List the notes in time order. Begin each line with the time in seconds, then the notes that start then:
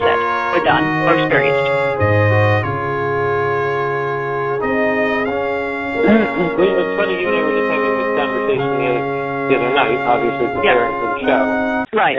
0.00 A#3 F4 A#4 C#5
0.64 D#3 F#4 D#5
0.99 C5
1.29 C#3 G#4 C#5 F5
1.96 G#2 C5 D#5
2.29 F#4
2.62 C#3 F4 G#4 C#5
4.59 C4 D#4 D#5
5.25 C#4 F5
5.94 A#3 A#4
6.57 F#3 D#5
7.23 G#3 C4 G#4
8.54 C#3 C#4 F5
10.54 C#4 F4
11.20 C4 D#4 F#5